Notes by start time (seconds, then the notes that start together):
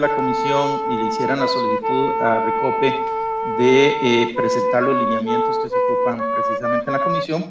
0.02 A4
1.37 B4
1.81 A4
4.34 B4
4.77 C#5
5.23 A4
5.69 B4
6.16 C#5
6.60 D5
6.83 C#5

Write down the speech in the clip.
la comisión y le hicieran la solicitud a Recope de eh, presentar los lineamientos que se ocupan precisamente en la comisión